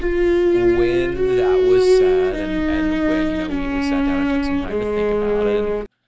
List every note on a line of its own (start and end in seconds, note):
0.00 1.16 F4
1.16 2.33 F#4
2.33 3.49 D#4
3.49 4.67 C#4
4.68 5.86 G#3